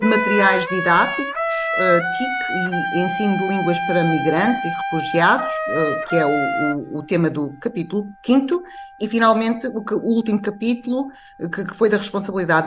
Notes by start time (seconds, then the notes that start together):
0.01 B4
0.66 C#5
1.35 E5
2.00 F#5
2.71 G5
5.37 D#5
6.09 F5
6.76 G5